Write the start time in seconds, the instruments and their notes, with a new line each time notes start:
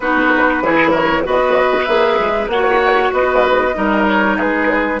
0.00 bassoon B3, clarinet D#4, oboe F#4, flute B4
0.62 bassoon E3, clarinet E4, oboe G#4
0.90 oboe A#4, flute C#5
1.23 bassoon B3, clarinet F#4, oboe B4, flute D#5
1.85 bassoon A#3, clarinet G#4, flute E5
2.20 bassoon G#3
2.47 bassoon A#3, oboe C#5, flute F#5
2.53 clarinet F#4
3.12 bassoon B3, oboe B4, flute D#5
3.74 bassoon G3, clarinet D#4, oboe A#4
4.07 flute C#5
4.38 bassoon G#3, oboe G#4, flute B4